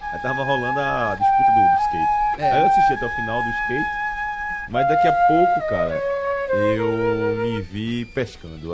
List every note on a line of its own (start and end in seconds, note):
0.00 1.18 G#5
1.19 1.77 G5
1.77 2.36 G#5
2.41 2.93 G5
2.93 4.70 G#5
4.73 5.60 F5
5.60 5.89 D#5
5.90 6.48 C#5
6.48 6.76 C5
6.76 7.65 A#4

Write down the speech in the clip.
Aí tava rolando a disputa do, do skate. É. Aí eu assisti até o final do skate, mas daqui a pouco, cara, eu me vi pescando.